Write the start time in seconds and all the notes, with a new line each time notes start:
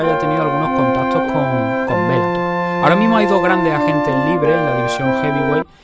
0.00 A#3 F4 C#5 G5
0.65 C4 C5
1.26 E4
1.88 F3 F4 A5
3.13 F4
3.44 E4
3.74 D4 D5
4.07 C4
4.39 A#3 G5
5.03 C4 E4 C5
5.35 A#4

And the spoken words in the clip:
haya tenido algunos contactos con, con. Ahora mismo hay dos grandes agentes libres en la división heavyweight